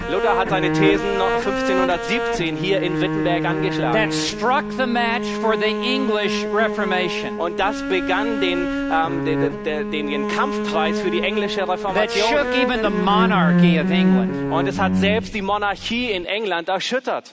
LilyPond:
\new Staff \with { instrumentName = "cello" } { \time 4/4 \tempo 4 = 126 ais4 dis4 ais4 c'4 | ais4 dis2.~ | dis4 gis2.~ | gis1 |
cis'2. cis4 | gis1~ | gis4 ais4 b8. a16 gis8 fis8 | f4 fis4 cis4 fis,4 | }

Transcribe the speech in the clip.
Luther hat seine Thesen noch 1517 hier in Wittenberg angeschlagen. That struck the match for the English Reformation. Und das begann den, ähm, de, de, de, den, den Kampfpreis für die englische That Reformation. shook even the monarchy of England. Und es hat selbst die Monarchie in England erschüttert.